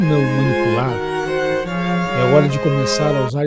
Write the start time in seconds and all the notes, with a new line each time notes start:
0.00 G#3 D#4 C5 G#5
0.42 F4
0.82 D#3 F#4 A#4
0.88 F#5
1.26 C5
1.63 F3 C#5 F5
1.70 G#4
2.10 F#3
2.47 G#3 C5 D#5
3.09 A#4